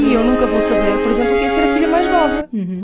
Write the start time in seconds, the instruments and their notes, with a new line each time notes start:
0.00 cello C4, viola D#4, violin G#4 D#5
1.20 cello C#4, viola C#4, violin F5
1.82 viola D#4, violin F#5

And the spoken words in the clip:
E eu nunca vou saber, por exemplo, o que é ser a filha mais nova.